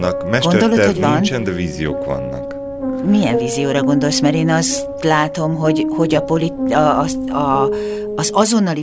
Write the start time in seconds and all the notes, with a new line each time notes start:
0.00 C#4
0.95 F#3
1.87 C#4
2.80 C4
3.30 A#3
3.76 C4
4.68 C#4
5.62 D#4
6.12 C#4
6.57 C4
7.51 G#3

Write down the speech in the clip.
vannak. Mesterterv hogy van? nincsen, de víziók vannak. Milyen vízióra gondolsz? Mert én azt látom, hogy, hogy a, polit, a, a, a, az azonnali